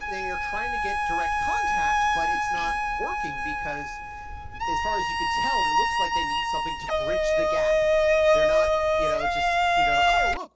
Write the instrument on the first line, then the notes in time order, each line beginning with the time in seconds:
violin
0.00 G#5
4.59 A#5
6.89 D#5
9.19 F5